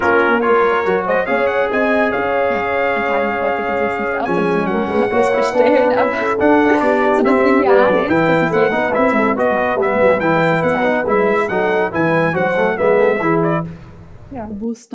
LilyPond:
<<
  \new Staff \with { instrumentName = "trumpet" } { \time 4/4 \tempo 4 = 141 ais'4 cis''4. dis''8 f''8 fis''8 | gis''4 f''2.~ | f''2 gis''4 fis''4~ | fis''2 e''4 fis''4 |
d''4 e''4 d''4 g''4 | fis''4 e''4 dis''4 e''4 | g''4 fis''4 e''4 fis''4 | gis''4 fis''4 e''4. d''8 | }
  \new Staff \with { instrumentName = "horn" } { \time 4/4 f'4 ais'4. c''8 cis''4 | dis''4 cis''2.~ | cis''2 gis'4 ais'8 b'8 | cis''4 b'4. a'4. |
g'2~ g'8 a'8 b'4 | c''8 b'4 a'8 b'2~ | b'2. a'4 | b'4 c''4 b'8 a'8 gis'4 | }
  \new Staff \with { instrumentName = "trombone" } { \time 4/4 cis'4 f'4 fis'4 gis'4~ | gis'1~ | gis'2 cis'2 | fis'8 e'8 d'4 e'4 d'4~ |
d'4 c'4 b4 e'4~ | e'8 dis'8 e'4 fis'4 b4 | e'4. dis'8 e'4 dis'4 | e'4 fis'8 a8 b4 e'4 | }
  \new Staff \with { instrumentName = "tuba" } { \time 4/4 ais2 fis4 cis'4 | c'4 cis'2.~ | cis'2 f4 fis8 gis8 | ais4 b4 cis'4 d'4 |
b4 c'4 g8 fis8 e4 | a8 b8 c'4 b4 g8 fis8 | e4 b4 gis4 fis4 | e4 fis4 gis4 e4 | }
>>